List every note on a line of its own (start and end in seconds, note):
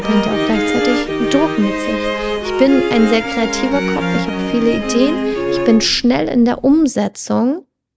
0.00 0.26 G3
0.00 0.28 A#3
0.00 0.29 A#4
0.00 0.53 D#5
0.26 0.53 D#3
0.26 0.79 D#4
0.26 0.52 G4
0.52 0.68 G#3
0.52 1.05 G#4
0.52 1.06 F5
0.70 1.08 A#3
0.79 1.05 D4
1.05 1.61 D#3
1.05 2.11 D#4
1.05 1.59 G4
1.05 2.65 D#5
1.60 2.67 G#3
1.60 2.39 C5
2.13 2.40 G#4
2.41 2.65 F#4
2.41 2.69 A#4
2.65 2.93 C#4
2.65 2.92 F4
2.65 3.19 G#4
2.65 3.71 F5
2.93 3.20 C4
2.93 3.20 D#4
3.19 3.45 A#3
3.19 4.80 C#4
3.19 4.78 A#4
3.45 3.72 G#3
3.71 3.98 F#3
3.71 3.97 F#5
3.98 4.24 F3
3.98 4.25 F5
4.25 4.51 F#3
4.25 5.32 D#5
4.51 4.77 D#3
4.80 5.32 G#3
4.80 5.33 C4
4.80 5.86 G#4
5.32 5.85 C#3
5.32 5.88 F4
5.32 5.87 C#5